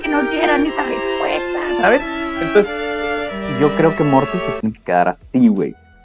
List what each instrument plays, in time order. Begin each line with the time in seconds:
0.00 cello D#4, viola G4, violin A#4 G5
0.35 viola F4
0.64 cello E4, viola G4, violin C5 A#5
1.30 viola F4, cello F4, violin A5
1.66 violin D5
1.98 cello C#4, viola E4, violin E5
2.34 violin G5
2.63 cello D4, viola A4, violin D5 F5
3.28 cello G3, viola A#4, violin E5
3.95 cello A3, viola A4, violin C#5
4.27 viola G4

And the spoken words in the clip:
que nos dieran esa respuesta, ¿sabes? Entonces, yo creo que Morty se tiene que quedar así, güey.